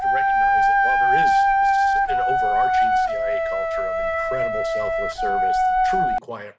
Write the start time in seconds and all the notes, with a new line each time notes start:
0.00 G5
2.06 F#5
3.07 E5
5.15 F#5